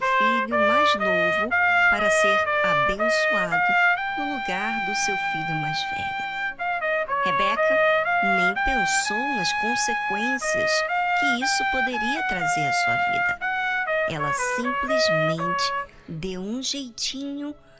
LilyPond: \new Staff \with { instrumentName = "trumpet" } { \time 4/4 \tempo 4 = 121 c''4 d''4 dis''4 f''4 | dis''4 d''4 dis''4 f''4 | g''1~ | g''4~ g''16 f''8 dis''8 cis''4 dis''8.~ |
dis''16 f''4 g''4 gis''4.~ gis''16~ | gis''4 dis''4 f''4 g''4 | gis''8 fis''8 f''2 fis''4 | dis''8 cis''8 b'8 cis''8 dis''4 cis''4 | }